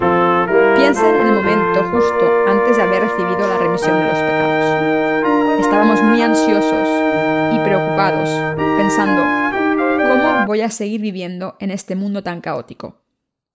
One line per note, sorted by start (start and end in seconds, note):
0.00 0.47 F3
0.00 0.48 C4
0.00 0.47 F4
0.00 0.47 A4
0.47 0.96 G3
0.47 0.95 A#3
0.47 0.92 E4
0.47 0.94 A#4
0.92 1.19 A3
0.92 1.43 A3
0.92 1.40 F4
0.92 1.90 C5
1.20 1.42 C4
1.42 1.91 F3
1.42 3.80 F4
1.42 1.91 A4
1.92 3.81 A#3
1.92 9.78 A#4
1.92 3.81 D5
3.81 4.76 D#3
3.81 5.21 D#4
3.81 5.24 G5
4.76 5.23 D#4
5.21 6.18 D4
5.21 5.45 F4
5.21 5.72 A#5
5.47 5.59 D#4
5.61 6.18 F4
5.72 6.19 G#5
6.18 8.56 D#4
6.18 7.13 D#4
6.18 8.57 G5
7.13 8.56 D#3
8.56 9.04 D#4
8.56 9.04 G4
8.56 9.05 A#5
9.04 9.51 D4
9.04 9.52 F4
9.04 9.52 G#5
9.52 10.02 D#4
9.52 10.23 G4
9.52 9.75 G5
9.77 9.97 C5
9.77 9.98 F5
9.97 10.47 B3
9.97 10.45 D5
9.97 10.46 G5
10.25 10.47 F4